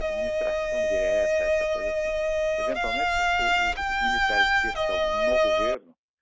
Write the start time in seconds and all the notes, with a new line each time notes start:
0.00 D#5
2.75 F5
3.76 G5
4.75 D#5